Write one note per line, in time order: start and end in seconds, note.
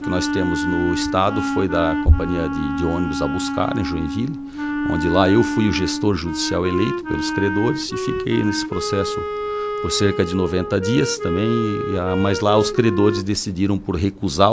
0.00 1.25 D4
1.25 1.66 C#4
1.66 2.07 D4
2.08 4.54 C#4
4.54 6.20 D4
6.21 6.60 D#4
6.60 7.01 F4
7.01 7.84 D#4
7.88 8.26 F#4
8.26 8.68 D#4
8.69 10.75 G#4
10.78 11.17 A#4
11.17 12.00 G#4
12.02 12.43 A#4
12.43 12.74 G#4
12.74 12.81 F#4
12.81 13.23 F4